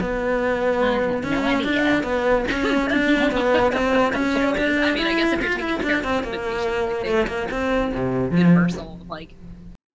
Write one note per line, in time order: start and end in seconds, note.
0.00 1.23 B3
1.23 1.64 C#4
1.64 2.03 D4
2.03 2.45 B3
2.50 2.90 C#4
2.90 3.31 D4
3.31 3.72 B3
3.72 4.13 C4
4.13 4.54 C#4
4.57 4.98 D4
4.98 5.39 E4
5.41 5.59 F4
5.59 5.80 E4
5.83 6.03 D4
6.03 6.23 C4
6.23 7.06 A#3
7.06 7.27 A3
7.27 7.48 A#3
7.51 7.92 C4
7.93 8.30 C3
8.30 8.72 F3